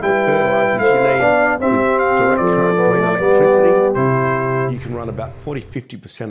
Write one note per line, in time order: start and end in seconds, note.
0.00 0.79 G3
0.00 1.18 E4
0.00 0.81 B4
0.00 0.78 G5
0.78 1.18 A3
0.78 1.19 C5
0.78 1.57 F5
1.19 1.59 B3
1.19 1.59 D4
1.19 1.58 D5
1.59 2.38 C4
1.59 2.75 C4
1.59 2.39 G4
1.59 1.99 E5
1.99 2.36 F5
2.36 3.18 F3
2.36 3.18 A4
2.36 3.93 D5
2.75 2.95 B3
2.97 3.17 A3
3.17 3.95 G3
3.17 3.95 B3
3.17 4.76 G4
3.93 4.74 C3
3.93 4.74 E4
3.93 4.72 C5